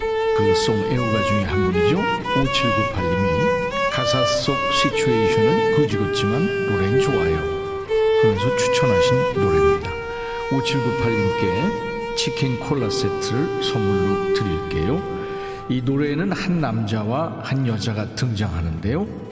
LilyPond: \new Staff \with { instrumentName = "violin" } { \time 4/4 \tempo 4 = 122 a'2 cis''4 fis'8 gis'8 | ais'8 b'8 cis''4 b'4. cis''8 | d''4 cis''4 a'2 | g'1 |
a'4 b'2 g'4 | ais'1~ | ais'2 g'2~ | g'1 | }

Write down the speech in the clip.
그송 애호가 중에 한 분이죠. 5798님이 가사 속 시츄에이션은 그지 같지만 노래는 좋아요. 하면서 추천하신 노래입니다. 5798님께 치킨 콜라 세트를 선물로 드릴게요. 이 노래에는 한 남자와 한 여자가 등장하는데요.